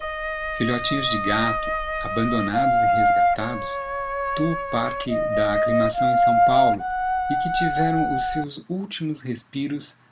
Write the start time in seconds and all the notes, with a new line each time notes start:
0.00 D#5
2.52 F5
3.38 C#5
5.07 D#5
5.92 F5
6.76 F#5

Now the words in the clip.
Filhotinhos de gato, abandonados e resgatados, do Parque da Aclimação em São Paulo e que tiveram os seus últimos respiros